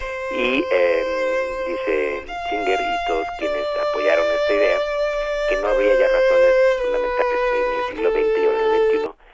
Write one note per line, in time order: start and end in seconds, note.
0.00 2.24 C5
2.27 3.40 F5
3.40 5.66 D5
5.66 6.78 C5
6.78 7.91 B4
7.97 9.06 A4